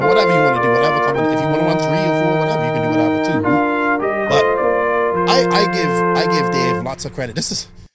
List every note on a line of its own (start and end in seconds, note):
0.00 0.57 A3
0.00 1.15 F4
0.00 0.57 C5
0.00 0.55 F5
0.55 1.15 A#3
0.55 4.28 A#4
0.55 1.12 D5
1.14 2.85 D#3
1.14 3.43 D#4
1.14 3.42 G5
2.85 3.42 D#4
3.43 4.00 D4
3.43 3.99 F4
3.43 4.00 F5
3.99 4.29 G3
3.99 4.27 G4
3.99 4.56 D#5
4.28 4.58 A3
4.28 6.86 F4
4.28 4.85 C5
4.56 5.12 A#3
4.56 5.14 D5
4.86 5.71 A#4
5.12 6.83 F3
5.12 6.86 C5
5.71 6.85 A4